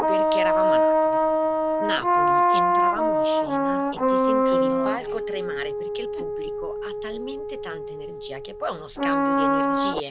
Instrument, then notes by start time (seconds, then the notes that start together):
trombone
0.00 D#4
2.00 F4
2.96 D#4
3.46 C#4
3.98 C4
4.98 G#4
8.96 C#4